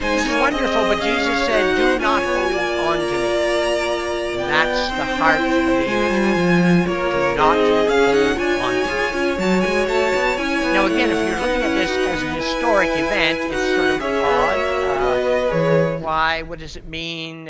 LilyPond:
<<
  \new Staff \with { instrumentName = "violin" } { \time 4/4 \tempo 4 = 120 gis''4 dis''4 f''4 fis''4 | gis''2 ais''2~ | ais''8. g''2. gis''16~ | gis''4.~ gis''16 cis''4 dis''4 f''16~ |
f''16 fis''8 gis''2 a''8 gis''8 a''16~ | a''8. gis''4 fis''2~ fis''16~ | fis''8. gis''2~ gis''16 fis''4 | e''2 dis''4 cis''4 | }
  \new Staff \with { instrumentName = "violin" } { \time 4/4 c''8 cis''8 dis''4. cis''4 c''8 | cis''4 d''2.~ | d''4.~ d''16 c''2~ c''16~ | c''4.~ c''16 ais'4 gis'4~ gis'16~ |
gis'8. cis''2.~ cis''16~ | cis''2~ cis''8. b'4~ b'16~ | b'1 | cis''2 b'2 | }
  \new Staff \with { instrumentName = "viola" } { \time 4/4 dis'4 gis'2 fis'4 | f'1~ | f'4.~ f'16 dis'8 d'8 e'4 f'16~ | f'2~ f'8. dis'4 cis'16~ |
cis'16 dis'8 f'8 fis'8 gis'8 f'8 fis'4~ fis'16~ | fis'8. e'2 dis'8 e'8 fis'16~ | fis'16 dis'8 e'2~ e'16 fis'4 | gis'4 fis'2 gis'4 | }
  \new Staff \with { instrumentName = "cello" } { \time 4/4 gis8 ais8 c'4 cis'4 dis'4 | cis'8 b8 ais2.~ | ais8. b4 c'2 gis16~ | gis16 g8 f4 ais4 c'4 cis'16~ |
cis'8. d'8 dis'8 f'8 cis'8 fis8 gis8 a16~ | a16 b8 cis'8 b8 a4 b8 cis'8 dis'16~ | dis'16 b8 e'2~ e'16 dis'4 | cis'8 b8 ais4 b4 e4 | }
>>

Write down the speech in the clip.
This is wonderful, but Jesus said, Do not hold on to me. And that's the heart of the imagery. Do not hold on to me. Now, again, if you're looking at this as an historic event, it's sort of odd. Uh, why? What does it mean?